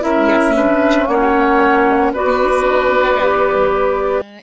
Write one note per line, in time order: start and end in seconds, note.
0.00 1.07 C#4
0.00 0.53 E4
0.00 0.55 A#4
0.00 1.06 E5
0.54 1.06 D4
0.54 1.08 B4
1.06 2.13 A#3
1.06 2.14 C#4
1.06 2.12 C#5
1.06 2.11 F#5
2.12 4.22 B3
2.12 3.20 F#4
2.12 4.22 B4
2.12 4.22 D5
3.20 4.22 G4